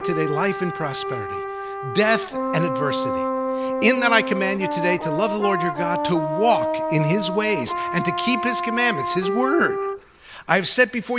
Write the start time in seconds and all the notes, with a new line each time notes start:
0.00 G4
2.30 C4
4.59 D4
5.00 D#4
5.41 F4
5.75 D4
6.13 D#4
7.68 F4
9.21 G4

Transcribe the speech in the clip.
today life and prosperity, death and adversity. In that I command you today to love the Lord your God, to walk in his ways, and to keep his commandments, his word. I have set before